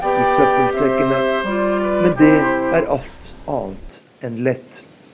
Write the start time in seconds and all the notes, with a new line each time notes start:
0.00 B3 G4 D5 G5
0.72 C4 C5 E5
1.43 G3 F4 D5
1.82 B4
2.15 C3 E4 G4 C5